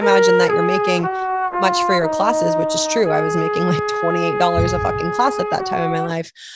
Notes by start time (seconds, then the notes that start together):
0.00 A#4
0.48 G#4
1.03 F#4
1.52 F4
2.02 D#4
3.04 G#4
5.58 F#4